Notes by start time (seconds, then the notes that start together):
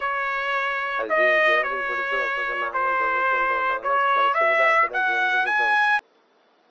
0.00 C#5
1.09 D#5
1.63 C#5
2.73 C5
3.82 C#5
4.34 E5
4.93 F#5
5.45 G#5